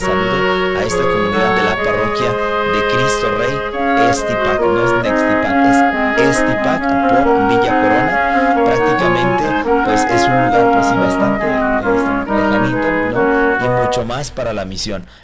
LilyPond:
<<
  \new Staff \with { instrumentName = "flute" } { \time 4/4 \tempo 4 = 137 cis''2. fis''4 | dis''1~ | dis''8 f''4 dis''4 cis''4 dis''8~ | dis''8 f''4 dis''2 f''8~ |
f''8 fis''2 f''4. | fis''8 gis''4. fis''4 f''4~ | f''4 dis''2 cis''4 | dis''8 cis''8 b'4 cis''4 dis''4 | }
  \new Staff \with { instrumentName = "oboe" } { \time 4/4 ais'2 cis''2~ | cis''4 c''2.~ | c''8 cis''4 c''4 ais'4 gis'8~ | gis'1~ |
gis'8 ais'4 gis'2 cis''8~ | cis''4. c''8 ais'8 gis'4. | ais'2 gis'8 fis'8 f'4 | ais'4 gis'4 fis'2 | }
  \new Staff \with { instrumentName = "clarinet" } { \time 4/4 fis'2 gis'4 a'4 | gis'1~ | gis'2 fis'8 f'4 dis'8~ | dis'8 cis'4 c'8 cis'8 dis'8 c'8 cis'8~ |
cis'4. dis'4 cis'4. | dis'8 f'4 dis'8 cis'8 dis'8 f'8 dis'8 | cis'2 c'4 cis'4 | dis'2 cis'4 b4 | }
  \new Staff \with { instrumentName = "bassoon" } { \time 4/4 fis2 f4 fis4 | gis1~ | gis8 cis'4 gis4 ais4 c'8~ | c'8 cis'4 gis8 ais8 c'8 gis8 cis'8 |
c'8 ais4 c'4 cis'8 c'8 ais8~ | ais8 f8 fis8 gis8 ais8 c'8 cis'8 c'8 | ais8 gis8 fis8 g8 gis4 ais8 gis8 | g4 gis4 ais4 b4 | }
>>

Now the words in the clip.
saludo a esta comunidad de la parroquia de Cristo Rey Estipac. No es Nextipac, es Estipac por Villa Corona. Prácticamente, pues es un lugar, pues sí, bastante este, lejanito, ¿no? Y mucho más para la misión.